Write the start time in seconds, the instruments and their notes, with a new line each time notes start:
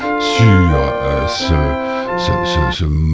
0.00 tuba D4, trombone F4, horn A4, trumpet F5
0.34 tuba C4
0.68 tuba A#3, horn D5, trumpet G5
1.38 tuba C4, trombone E4, horn C5
2.05 tuba F3, trombone F4, trumpet A5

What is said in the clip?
sur ce, ce, ce,